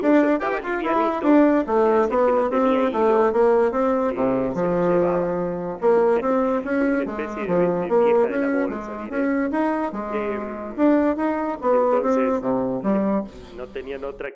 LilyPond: \new Staff \with { instrumentName = "bassoon" } { \time 4/4 \tempo 4 = 145 d'4 g'8 f'8 e'4 d'4 | a4 b4 c'4 a4 | ais4 c'4 c4 f4~ | f2 ais4 c'4 |
cis'4 gis4 f4 ais4 | cis'4 gis4 cis'4 dis'4 | gis2 d'4 dis'4 | b4 c'4 c4 g4 | }